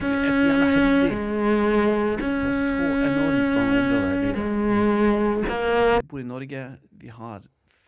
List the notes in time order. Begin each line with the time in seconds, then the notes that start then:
0.00 C#4
1.09 G#3
2.20 C#4
4.34 G#3
5.48 A#3